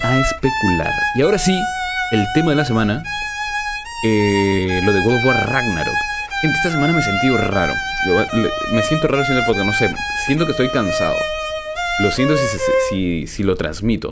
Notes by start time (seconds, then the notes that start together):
0.00 E5
0.43 A5
0.82 G#5
1.21 F#5
3.04 G#5
3.84 A#5
4.68 G#5
5.08 G5
5.46 G#5
6.30 G5
6.69 F5
7.51 G5
8.28 D#5
9.14 F5
9.52 G5
9.96 G#5
10.37 D#5
11.75 F5
12.16 C#5
12.58 C5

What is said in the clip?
a especular. Y ahora sí, el tema de la semana, eh, lo de God of War Ragnarok. Gente, esta semana me he sentido raro. Me siento raro haciendo el podcast, no sé. Siento que estoy cansado. Lo siento si, si, si lo transmito,